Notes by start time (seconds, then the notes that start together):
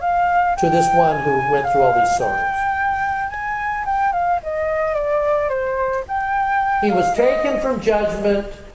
0.00 F5
0.56 G5
1.10 G#5
1.64 F5
2.19 G5
3.29 G#5
3.85 G5
4.12 F5
4.42 D#5
4.94 D5
5.49 C5
6.07 G5
6.88 F5
7.15 D#5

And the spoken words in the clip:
to this one who went through all these sorrows. He was taken from judgment,